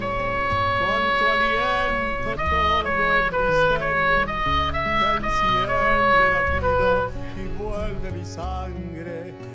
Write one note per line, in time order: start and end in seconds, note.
0.00 2.36 C#5
2.37 2.84 D#5
2.84 3.31 C#5
3.31 3.79 B4
3.80 4.26 C#5
4.26 4.72 D#5
4.72 5.20 E5
5.22 5.67 D#5
5.67 6.61 C#5
6.61 7.09 B4